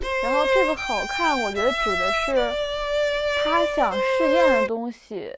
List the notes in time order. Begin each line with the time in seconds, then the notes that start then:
0.02 C5
0.77 G5
1.55 E5
2.36 D5
3.90 C5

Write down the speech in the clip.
然后这个好看，我觉得指的是他想试验的东西。